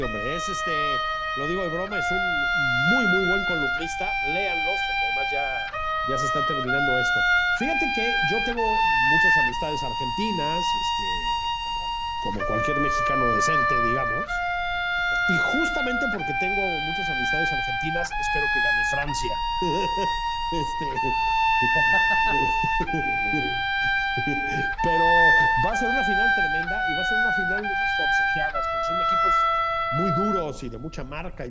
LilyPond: \new Staff \with { instrumentName = "oboe" } { \time 4/4 \tempo 4 = 63 dis''2 f''2 | g''2 dis''4 f''4 | g''4 a''4 ais''2~ | ais''4 d''2 f''4~ |
f''4 g''2 gis''4 | ais''2 a''2 | g''2 a''4 g''4 | fis''4 g''4 e''2 | }